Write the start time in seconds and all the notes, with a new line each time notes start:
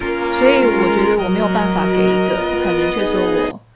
0.00 A#3 C#4 F4 A#4
0.61 G#3
1.16 F#3 F#4 A#4 D#5
2.34 B3 F4
2.94 D#4 G#4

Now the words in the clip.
所以我觉得我没有办法给一个很明确说，我